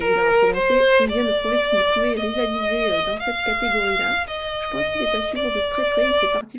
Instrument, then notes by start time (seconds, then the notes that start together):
violin
0.00 A#4
0.54 C5
1.08 D5
2.16 D#5
3.19 F5
4.27 D#5
5.35 D5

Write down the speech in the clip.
évident à prononcer, il vient de prouver qu'il pouvait rivaliser euh, dans cette catégorie-là. Je pense qu'il est à suivre de très près, il fait partie